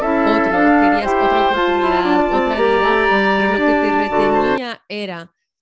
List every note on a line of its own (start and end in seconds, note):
0.00 0.51 C#4
0.00 0.52 E4
0.00 1.01 A4
0.00 0.51 E5
0.51 1.02 D4
0.51 1.03 D4
0.51 1.02 F5
1.01 1.52 E4
1.01 1.54 G4
1.01 2.02 C5
1.01 1.54 G5
1.52 1.77 F4
1.52 2.55 F4
1.52 2.56 A5
1.81 2.03 E4
2.03 2.29 D4
2.03 4.33 D5
2.31 2.56 C4
2.55 2.82 A#3
2.55 4.08 G4
2.55 3.57 A#5
2.82 3.07 A3
3.09 3.56 G3
3.56 4.07 D4
3.56 4.58 A5
4.08 4.58 D3
4.08 4.58 F#4
4.33 4.58 C5